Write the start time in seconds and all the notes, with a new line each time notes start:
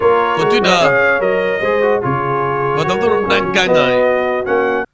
0.00 A#3 F4 A#4 C#5
0.40 G#3 F#4
0.61 F#3 C5 D#5
0.79 C#4 G#4 C#5 F5
1.19 F#3 A#4 D#5
1.61 G#3 G#4 C5
1.82 F#4
2.02 C#3 F4 G#4 C#5
2.82 F#3 F#4 A#4
3.04 G#3
3.24 A#3 C#4 F#4
3.45 F#3
3.64 B3 D#5
4.44 A#3 C#4 F#5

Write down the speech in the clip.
của Twitter và Tổng thống Trump đang ca ngợi